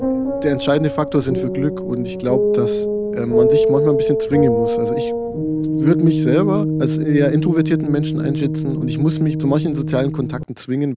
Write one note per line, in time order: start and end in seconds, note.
0.00 0.24 C4
0.24 1.26 C#4
1.29 2.27 F#3
2.27 3.28 G#3
3.29 4.31 A3
4.32 5.33 A#3
5.33 10.42 D#3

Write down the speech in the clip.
der entscheidende Faktor sind für Glück. Und ich glaube, dass äh, man sich manchmal ein bisschen zwingen muss. Also ich würde mich selber als eher introvertierten Menschen einschätzen und ich muss mich zu manchen sozialen Kontakten zwingen.